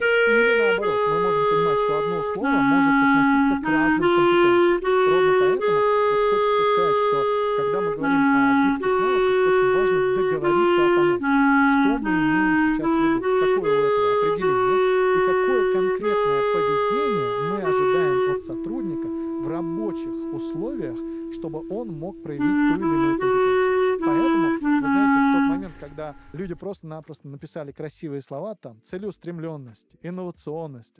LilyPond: \new Staff \with { instrumentName = "clarinet" } { \time 4/4 \tempo 4 = 75 ais'4 gis'2 cis'4~ | cis'8 dis'8 f'4 fis'4 gis'4~ | gis'2 cis'4 fis'4~ | fis'4 f'4 cis'4 dis'4 |
e'8 fis'8 gis'4 fis'2 | gis'2 fis'4 e'4~ | e'1 | d'8 e'8 fis'4 e'8. d'16 cis'4 | }